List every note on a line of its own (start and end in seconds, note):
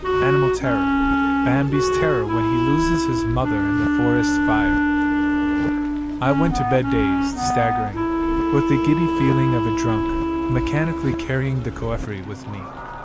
0.02 0.59 F#4
0.59 1.69 C#4
1.69 2.25 F#4
2.25 3.38 E4
3.41 6.23 D4
6.23 6.49 C#4
6.49 6.78 B3
6.80 7.33 C#4
7.33 7.90 B3
7.93 11.29 E4